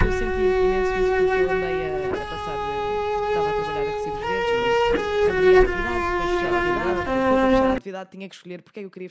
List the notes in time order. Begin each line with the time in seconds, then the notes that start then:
0.00 F#4
2.14 G#4
4.23 A#4
4.96 G#4
5.29 F#4
5.65 F4
7.06 C4